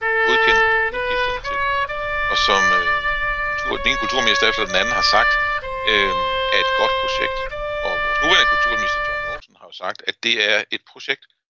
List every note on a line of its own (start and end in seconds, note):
0.01 0.92 A4
0.92 1.39 B4
1.43 1.87 C#5
1.87 3.74 D5
3.74 4.67 C#5
4.67 5.61 D5
5.62 7.49 C5
7.50 9.37 D5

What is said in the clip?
godkendt udgifterne til. Og som øh, kultur, den ene kulturminister efter den anden har sagt, øh, er et godt projekt. Og vores nuværende kulturminister, Joy Mogensen, har jo sagt, at det er et projekt,